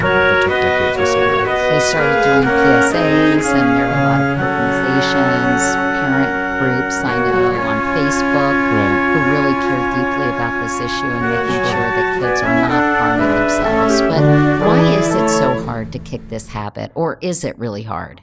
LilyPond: <<
  \new Staff \with { instrumentName = "clarinet" } { \time 4/4 \tempo 4 = 123 cis''4 dis''4 cis''4 dis''4 | f''4 fis''4 dis''4 f''4~ | f''4 fis''2.~ | fis''2.~ fis''8 gis''8~ |
gis''1~ | gis''2. fis''8 gis''8 | a''4 gis''4 fis''4 e''4~ | e''4 d''2 cis''4 | }
  \new Staff \with { instrumentName = "trumpet" } { \time 4/4 ais'4 b'4 cis''4 b'4~ | b'4 ais'4 gis'2~ | gis'4 a'2.~ | a'8 ais'2 cis''4.~ |
cis''1~ | cis''1~ | cis''4 d''8 e''8 a'4 b'4 | a'8 g'8 fis'4 gis'4 a'4 | }
  \new Staff \with { instrumentName = "cello" } { \time 4/4 fis'1 | gis'4 cis'4 dis'4 cis'4~ | cis'1~ | cis'2~ cis'8 fis'4 f'8~ |
f'1~ | f'2. fis'4~ | fis'4. e'8 d'2 | cis'4 d'4 e'2 | }
  \new Staff \with { instrumentName = "double bass" } { \time 4/4 fis4 b4 ais4 b4 | ais8 gis8 ais4 c'4 cis'4 | cis4 fis2.~ | fis2~ fis8 ais8 fis8 cis'8~ |
cis'1~ | cis'2. ais8 fis8~ | fis4 b8 cis'8 d'4 gis4 | a4 d4 e4 a4 | }
>>